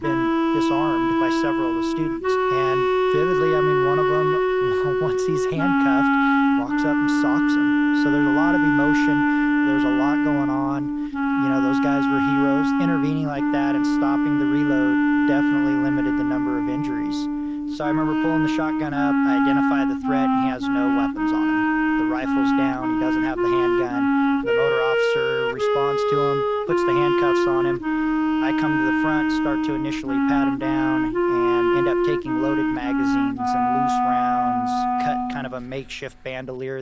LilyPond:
\new Staff \with { instrumentName = "clarinet" } { \time 4/4 \tempo 4 = 54 e'2 fis'2~ | fis'4 cis'4 d'2~ | d'2 cis'2 | d'1 |
dis'4 cis'4 c'8 cis'8 dis'4 | cis'8 dis'8 f'8 cis'8 ais'4 gis'4 | f'4 dis'2 cis'8 dis'8 | f'4 dis'8 cis'8 b2 | }